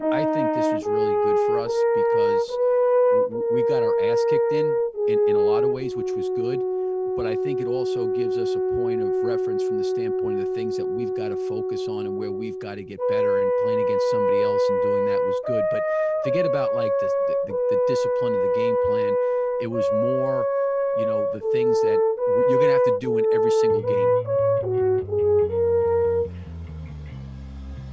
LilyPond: \new Staff \with { instrumentName = "horn" } { \time 4/4 \tempo 4 = 73 dis'4 gis'4 ais'4 b'4 | ais'2 gis'4 fis'4~ | fis'1~ | fis'2.~ fis'8. b'16~ |
b'2~ b'8. dis''4 cis''16~ | cis''4~ cis''16 b'2~ b'8. | cis''2 a'4 b'4 | a'4 b'8 cis''8 fis'8 gis'8 ais'4 | }